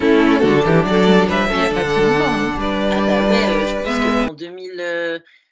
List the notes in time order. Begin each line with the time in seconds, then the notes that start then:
0.00 A3 C#4 E4 A4
0.40 D3 D4 F#4
0.65 E3 G4
0.84 F#3 A4 D5
1.28 G3 B4 E5
1.47 A3 C#4 A4
1.69 D3 D4 F#5
2.56 G3 B4 D5
3.84 G#3 B3 E5